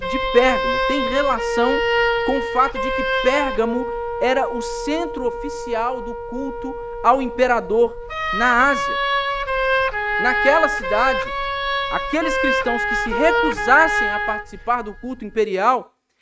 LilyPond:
\new Staff \with { instrumentName = "oboe" } { \time 4/4 \tempo 4 = 133 c''2. ais'4~ | ais'2 c''2 | ais'1~ | ais'1~ |
ais'2 dis''4 cis''4~ | cis''4 c''4 gis'2 | c''4 cis''2 c''4 | gis'4 ais'4 gis'2 | }